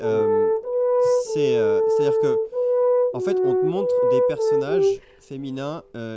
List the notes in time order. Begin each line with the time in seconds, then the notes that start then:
0.00 A4
0.63 B4
1.25 A4
2.52 B4
3.12 F#4
3.75 B4
4.35 A4
4.67 G4